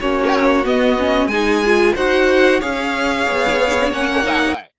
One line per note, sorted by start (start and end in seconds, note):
0.00 0.65 A#3
0.00 0.64 C#4
0.00 1.29 F#4
0.00 0.65 C#5
0.64 0.97 B3
0.64 1.26 B3
0.64 1.27 D#5
0.97 1.30 C#4
1.26 1.91 G#3
1.26 1.64 D#4
1.26 1.94 G#4
1.26 1.93 G#5
1.64 1.96 F4
1.94 2.61 D#4
1.94 2.61 F#4
1.94 2.60 C5
1.94 2.61 F#5
2.60 3.27 C#4
2.60 3.91 G#4
2.60 4.54 C#5
2.60 3.91 F5
3.27 3.91 B3
3.91 4.54 A#3
3.91 4.23 C#4
3.91 4.54 F#5
4.23 4.54 D#4